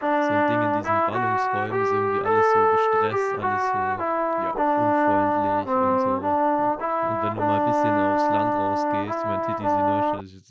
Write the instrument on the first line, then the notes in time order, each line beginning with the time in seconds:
trombone
0.01 D4
0.84 E4
1.13 F#4
1.71 G4
2.25 A4
3.11 G4
3.42 F#4
3.98 E4
4.57 D4
5.65 C4
6.21 D4
6.80 E4
7.38 D4
9.06 E4
9.61 D4